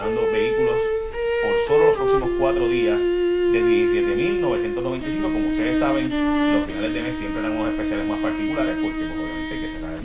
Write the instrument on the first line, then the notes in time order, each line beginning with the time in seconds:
viola
0.01 A4
1.13 A#4
1.67 A4
1.95 G4
2.22 F4
5.00 D#4
6.10 D4
6.69 D#4